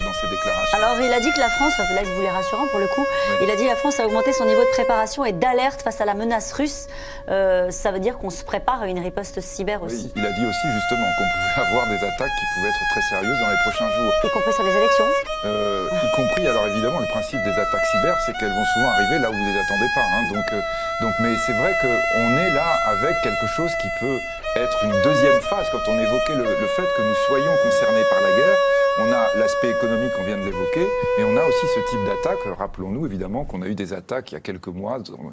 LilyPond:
\new Staff \with { instrumentName = "violin" } { \time 4/4 \tempo 4 = 59 dis''4 f''4 cis''2 | c''4 cis''2.~ | cis''2 f''2 | gis''4 f''8 dis''8 cis''4 dis''4~ |
dis''4 e''4 fis''4 gis''4 | e''1 | dis''8 cis''8 dis''4 cis''2~ | cis''2 b'2 | }